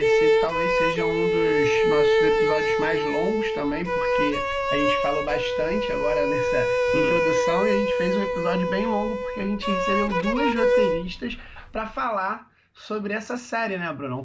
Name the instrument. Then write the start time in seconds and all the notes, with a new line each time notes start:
violin
0.00 A4
0.49 B4
0.95 A4
3.85 B4
4.32 C#5
5.27 B4
9.61 C#5
10.10 B4
10.23 C#5
10.35 A#4
10.56 B4